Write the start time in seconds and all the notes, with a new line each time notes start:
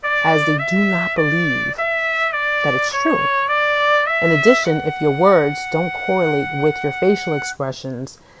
0.02 D5
0.58 E5
1.17 D5
1.77 E5
2.32 D5
2.92 C#5
3.48 D5
4.06 E5
4.65 F#5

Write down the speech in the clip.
as they do not believe that it's true. In addition, if your words don't correlate with your facial expressions,